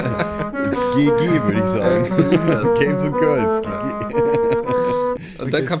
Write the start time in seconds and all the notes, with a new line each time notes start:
0.01 G#3
0.52 C#4
0.73 B3
1.05 A#3
1.26 G#3
1.52 F#3
1.82 F3
2.09 F#3
2.33 G#3
2.62 A#3
2.84 F#3
3.10 B3
3.36 A3
3.63 G#3
4.11 A#3
4.64 B3